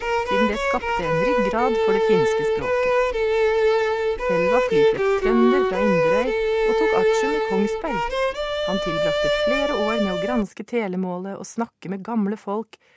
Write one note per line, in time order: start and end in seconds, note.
0.00 0.25 A#4
0.25 0.51 B4
0.53 0.79 C#5
0.80 1.02 A#4
1.02 1.54 B4
1.58 2.61 A4
2.61 3.12 B4
3.12 4.16 A4
4.19 4.68 B4
4.68 4.94 A4
4.97 5.22 G4
5.22 5.73 F#4
5.73 6.25 B4
6.25 7.82 A4
7.86 8.10 A#4
8.10 8.34 C5
8.34 10.42 D5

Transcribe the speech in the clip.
siden det skapte en ryggrad for det finske språket. Selv var Fliflet trønder fra Inderøy og tok artium i Kongsberg. Han tilbrakte flere år med å granske telemålet og snakke med gamle folk